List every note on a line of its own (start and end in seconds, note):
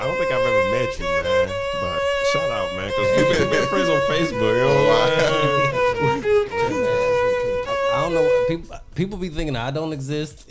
0.00 0.95 C5
1.00 1.23 C#5
1.23 1.47 C5
1.47 2.88 C#5
2.88 3.35 C5
3.37 4.31 C#5
4.31 5.27 B4
5.27 5.72 C#5
5.72 5.94 B4
5.94 6.18 A#4
6.23 6.46 G#4
6.50 6.70 A#4
6.70 7.65 B4
7.65 8.09 C#5
8.09 8.56 B4